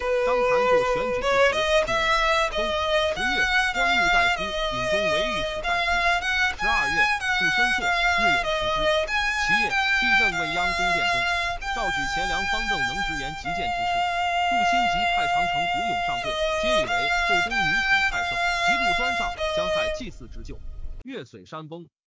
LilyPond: \new Staff \with { instrumentName = "violin" } { \time 4/4 \tempo 4 = 96 b'2 cis''8 dis''8 e''4 | dis''4 fis''4 f''4 dis''4~ | dis''4 f''4 fis''8 gis''4 fis''8~ | fis''8 f''4 dis''4 gis''4 g''8~ |
g''8 f''2 g''4.~ | g''4. f''2~ f''8~ | f''2 dis''4 f''4 | g''4 f''2 dis''4 | }